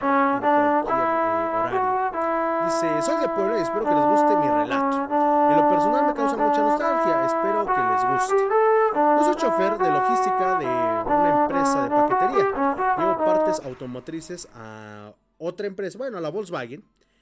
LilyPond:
\new Staff \with { instrumentName = "trombone" } { \time 4/4 \tempo 4 = 141 cis'4 d'4 e'2 | fis'4 e'2.~ | e'4 d'2 cis'4 | d'2~ d'8 cis'8 d'4 |
e'2 fis'4. g'8 | a'4 d'4 e'4 fis'4~ | fis'4 e'4 d'4 cis'4 | d'8 fis'8 g'8 cis'8 fis'8 e'8 dis'4 | }